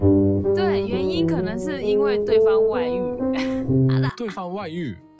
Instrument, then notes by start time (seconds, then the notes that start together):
tuba
0.00 G2
0.43 G3
0.91 F#3
1.14 E3
1.36 F#3
1.81 G#3
2.28 A3
2.73 B3
3.19 C4
3.67 C3